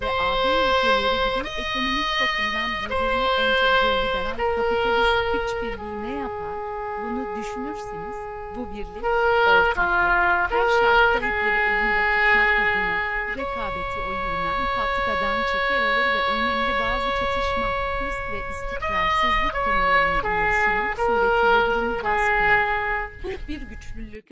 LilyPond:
\new Staff \with { instrumentName = "oboe" } { \time 4/4 \tempo 4 = 83 c''2 dis''2 | c''2 ais'2 | gis'1~ | gis'8 ais'4 f'4 ais'4 gis'8~ |
gis'2~ gis'8 cis''4.~ | cis''1~ | cis''2 dis''4 cis''4 | gis'4 ais'4. gis'4. | }